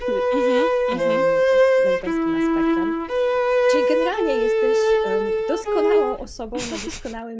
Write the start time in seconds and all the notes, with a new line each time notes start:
0.00 B4
0.97 C5
2.05 E4
3.08 B4
4.12 A4
5.64 G#4